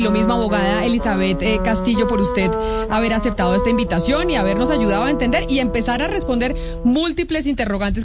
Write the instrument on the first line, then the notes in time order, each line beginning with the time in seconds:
bassoon
0.00 F#3
0.46 F3
0.97 C#3
1.43 F#3
1.92 B3
2.38 A3
2.87 G#3
3.37 B3
3.84 E3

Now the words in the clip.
Lo mismo, abogada Elizabeth eh, Castillo, por usted haber aceptado esta invitación y habernos ayudado a entender y empezar a responder múltiples interrogantes